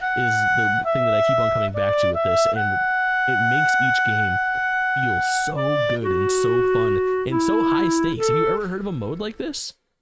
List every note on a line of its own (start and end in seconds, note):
0.00 0.84 F#5
0.84 1.69 E5
1.73 2.13 D5
2.13 2.54 E5
2.54 5.54 F#5
5.55 5.97 D5
6.02 7.29 F#4
7.29 8.14 E4
8.17 8.59 A4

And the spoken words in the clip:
is the thing that I keep on coming back to with this and it makes each game feel so good and so fun and so high stakes. Have you ever heard of a mode like this?